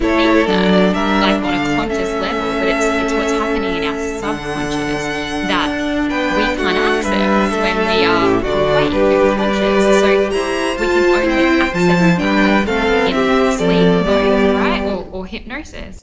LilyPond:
<<
  \new Staff \with { instrumentName = "violin" } { \time 4/4 \tempo 4 = 128 cis''4 d''4 e''4 f''4 | e''1~ | e''4 fis''2.~ | fis''4 g''4 fis''4 e''4~ |
e''2 d''4 b'4 | d''2 ais''4 a''4 | g''4 a''4 g''4 f''4 | e''4 d''2. | }
  \new Staff \with { instrumentName = "violin" } { \time 4/4 a'2 ais'4 a'4~ | a'1~ | a'1~ | a'4 b'4 fis'4 b'4 |
a'4. g'8 fis'4 g'4 | b'2 c''2~ | c''2 b'4 a'4 | g'4 a'4 g'2 | }
  \new Staff \with { instrumentName = "viola" } { \time 4/4 e'4 d'2. | cis'1~ | cis'4 d'2.~ | d'1~ |
d'4 cis'4 d'2 | g'2. f'4 | e'4 f'8 e'8 d'4 c'4~ | c'2 b2 | }
  \new Staff \with { instrumentName = "cello" } { \time 4/4 a4 fis4 g4 d4 | a1~ | a4 d2. | d'4 b4 a4 g4 |
a4 a,4 d4 g4~ | g2 e'4 f'4 | c'4 f4 g4 a8 b8 | c'4 f4 g2 | }
>>